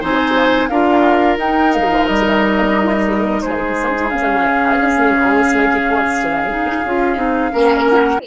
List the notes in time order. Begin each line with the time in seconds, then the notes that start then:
0.00 C4 D#4 C5 G#5
0.68 D4 F4 A#4 F5
1.37 D#4 G5
1.73 F5
2.05 G3 D#5
3.41 G#3 G#4 C5
4.09 C#3 C#4 F5
6.49 D#4
6.84 C#4 F4
7.15 C4 D#4
7.51 A#3 C#4 A#4
7.88 F#5